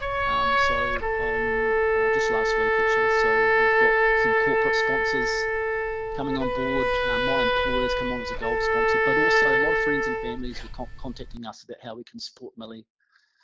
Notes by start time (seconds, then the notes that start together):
0.00 C#5
1.01 A4
6.40 B4
8.41 A4